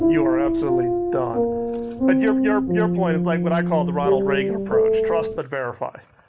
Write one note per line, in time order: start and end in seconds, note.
0.00 0.66 E4
0.66 1.33 F4
1.33 1.99 A#3
1.99 2.67 C4
2.67 4.02 F3
4.03 4.69 G3
4.69 5.36 A3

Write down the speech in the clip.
You are absolutely done. But your your your point is like what I call the Ronald Reagan approach: trust but verify.